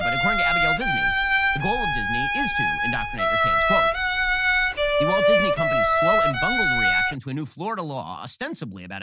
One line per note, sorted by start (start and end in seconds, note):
0.00 0.79 F5
0.80 1.59 G5
1.60 3.18 G#5
3.18 3.93 E5
3.93 4.72 F#5
4.76 5.55 D5
5.57 6.33 E5
6.33 7.12 F#5